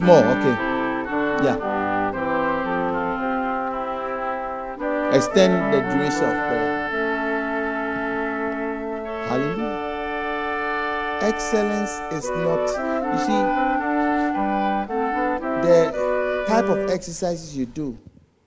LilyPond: <<
  \new Staff \with { instrumentName = "flute" } { \time 4/4 \tempo 4 = 113 a'2. g'4 | c''4 a'4 g'2~ | g'4 d''4 e''4 fis''4~ | fis''4 e''2.~ |
e''2 fis''2~ | fis''2. d''4 | e''8 fis''8 g''4 fis''4 g''4 | fis''4 e''4 d''2 | }
  \new Staff \with { instrumentName = "oboe" } { \time 4/4 g'2 fis'4 d'4 | g'4. f'4. e'4~ | e'4 g'4 a'2~ | a'1~ |
a'4 cis''4 d''2~ | d''2. b'8 a'8 | g'8 a'8 b'4 a'4 b'4 | a'4 g'8 a'8 b'2 | }
  \new Staff \with { instrumentName = "clarinet" } { \time 4/4 d'4 e'4 d'8 c'8 b4 | c'1~ | c'4 d'4 cis'4 d'4~ | d'4 cis'2.~ |
cis'4 a'2.~ | a'2. fis'4 | e'8 d'2.~ d'8 | c'8 d'8 e'4 fis'4 g'4 | }
  \new Staff \with { instrumentName = "bassoon" } { \time 4/4 g4 c4 d4 g,4 | e4 f4 c'2~ | c'4 b4 a8 g8 fis8 e8 | d4 a2.~ |
a2 d'2~ | d'2. b4 | c'4 b8 c'8 d'4 g4 | a8 b8 c'4 b4 g4 | }
>>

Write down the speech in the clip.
more. Okay. Yeah. Extend the duration of prayer. Hallelujah. Excellence is not, you see, the type of exercises you do